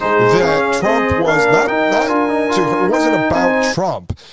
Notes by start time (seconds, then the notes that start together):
0.00 G#3 D#4 G#4 C5
0.39 C#4 F5
0.81 C4 G#4 C5 D#5
1.23 A#3 D4 A#4 F5
1.66 D#4 G5
2.07 D4 F4 G#5
2.29 D#4
2.48 F4
2.88 D#4 G5
3.32 C4 C5 G#5